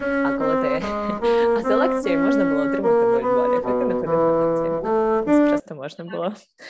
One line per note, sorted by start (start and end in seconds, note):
0.00 0.39 C#4
0.39 0.79 C4
0.81 1.20 G#3
1.20 1.60 A#3
1.63 2.02 C4
2.02 2.82 C#4
2.82 3.21 A#3
3.21 3.61 B3
3.62 4.03 B2
4.04 4.82 E3
4.82 5.22 A3
5.26 5.60 D4